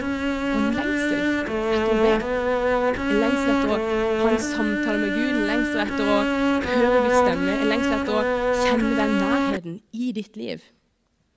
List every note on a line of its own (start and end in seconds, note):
0.00 0.73 C#4
0.73 1.46 D4
1.47 2.20 A3
2.20 2.93 B3
2.96 3.69 C#4
3.69 4.40 A3
4.40 5.86 D4
5.89 6.62 C#4
6.64 7.33 B3
7.33 8.06 C#4
8.06 8.79 B3
8.80 9.54 C#4